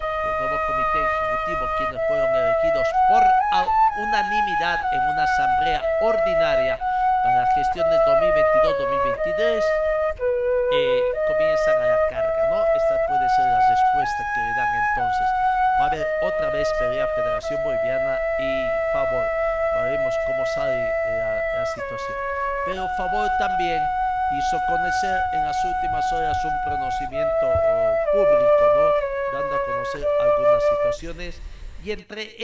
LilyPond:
\new Staff \with { instrumentName = "flute" } { \time 4/4 \tempo 4 = 62 dis''2 e''4 fis''8 gis''16 a''16 | gis''4 fis''4 e''4 fis''4 | e''8 dis''8 cis''8 dis''4 b'4 dis''8~ | dis''8 e''4 fis''4 gis''4 fis''8~ |
fis''8 dis''4. e''2~ | e''2~ e''8 cis''4 fis''8~ | fis''1 | e''4 d''4 cis''4 d''4 | }